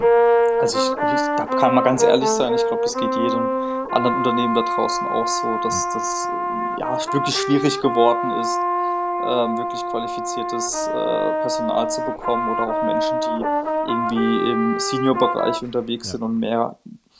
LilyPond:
\new Staff \with { instrumentName = "trombone" } { \time 4/4 \tempo 4 = 123 ais4. c'8 d'4 c'4 | ais8 a8 ais4 c'2 | f'1~ | f'2 dis'8 f'8 g'4 |
f'1~ | f'2 dis'2~ | dis'4 f'4 dis'4. d'8 | dis'8 f'8 g'2 f'8 e'8 | }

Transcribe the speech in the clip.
Also ich, ich da kann man ganz ehrlich sein, ich glaube, das geht jedem anderen Unternehmen da draußen auch so, dass hm. das ja wirklich schwierig geworden ist, äh, wirklich qualifiziertes äh, Personal zu bekommen oder auch Menschen, die irgendwie im Senior-Bereich unterwegs ja. sind und mehr